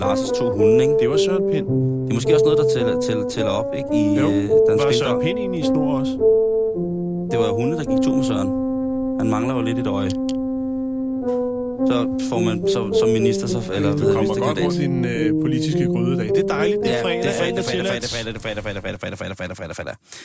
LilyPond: \new Staff \with { instrumentName = "tuba" } { \time 4/4 \tempo 4 = 107 c'8 b8 a4 g4 c4 | a4 b4 cis'4 d'4 | a4 b4 c'4 a4 | f4 ais4 c'2~ |
c'1 | b4 c'4 f8 g8 a8 g8 | fis8 d8 g4 f4 dis4 | f4 g8 gis8 ais2 | }